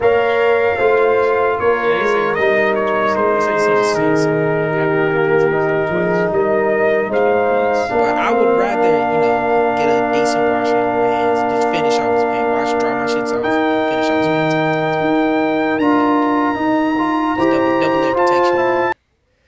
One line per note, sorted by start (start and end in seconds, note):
0.00 0.77 A#3
0.00 0.79 A#4
0.00 0.76 C#5
0.00 1.59 F5
0.76 1.57 A3
0.76 2.37 F4
0.76 1.55 C5
1.59 1.98 A#3
1.59 3.53 A#4
1.59 2.34 C#5
1.98 2.38 G#3
2.34 3.16 G3
2.34 5.12 D#4
2.34 2.74 D#5
2.75 3.14 C#5
3.15 3.93 G#3
3.15 3.94 C5
3.53 4.70 G#4
3.93 5.89 D#3
3.93 6.31 A#4
4.70 5.88 G4
5.12 5.51 A#3
5.51 7.88 D#4
5.89 6.29 F3
5.89 6.32 G#4
6.30 7.08 G3
6.30 7.10 A#4
6.30 7.12 D#5
7.08 7.87 G#3
7.08 7.88 C5
7.08 13.42 F5
7.88 13.43 A#3
7.88 8.27 D4
7.88 17.35 A#4
8.28 8.68 C4
8.68 13.42 D4
13.42 14.21 D#4
13.42 15.80 D#4
13.42 15.78 G5
14.21 15.00 D#3
15.00 15.77 D#4
15.77 16.56 D4
15.77 16.55 F4
15.77 18.15 A#5
16.55 16.94 D#4
16.55 17.35 D#4
16.98 17.37 F4
17.35 18.14 E4
17.35 18.14 G4
17.35 18.92 C5
18.14 18.53 F4
18.14 18.92 F4
18.14 18.92 A5
18.55 18.92 E4